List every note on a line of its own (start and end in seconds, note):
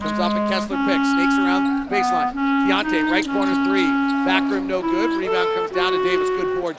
0.00 0.67 G#3
0.70 1.86 C#4
1.87 2.32 B3
2.32 2.79 C#4
2.79 3.24 D#4
3.24 4.75 C#4
4.79 5.23 E4
5.23 5.70 A4
5.70 6.63 F#4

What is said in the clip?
Comes off a Kessler pick. Snakes around baseline. Keyonte, right corner three. Back rim, no good. Rebound comes down to Davis. Good board.